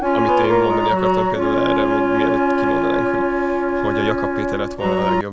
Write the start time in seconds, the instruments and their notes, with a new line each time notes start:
0.00 bassoon C#4, clarinet F4, oboe C#5, flute G#5
0.26 bassoon B3
0.47 bassoon A#3, flute A#5
0.67 bassoon G#3
0.90 bassoon F#3, clarinet F#4
1.33 bassoon C#4, clarinet F4, flute G#5
4.78 bassoon F#3, clarinet F#4, flute A#5
5.05 clarinet F4